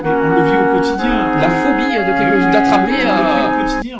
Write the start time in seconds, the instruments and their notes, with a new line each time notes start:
0.00 bassoon A#3, clarinet C#4, oboe F#4, flute F#5
0.97 bassoon C4, clarinet D#4, oboe G#4
1.88 clarinet C#4, bassoon C#4, flute F5
2.38 flute F#5
2.86 bassoon C4, clarinet D#4, flute G#5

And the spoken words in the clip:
Mais on le vit au quotidien. la phobie de quelque chose d'attraper. On, le, vit euh, au quotidien.